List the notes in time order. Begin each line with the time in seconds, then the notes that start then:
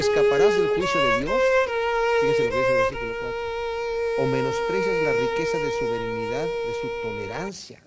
0.00 G#4
0.80 C#5
1.26 C5
1.66 A#4
2.50 C5
2.92 A#4